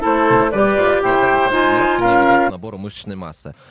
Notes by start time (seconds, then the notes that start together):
0.00 A3 E4 A4 C5
0.51 G3 G4 B4 D5
0.76 F4
1.01 E4 C5 G5
1.50 D#4 F4 G#5
1.99 C#4 A#4 F5